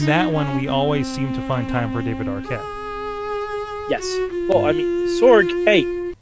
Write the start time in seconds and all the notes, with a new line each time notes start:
0.00 D#4
0.32 C#4
0.64 C4
2.44 G#4
3.99 F#4
4.30 F4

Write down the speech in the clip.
In that one, we always seem to find time for David Arquette. Yes. Well. I mean, Sorg, hey,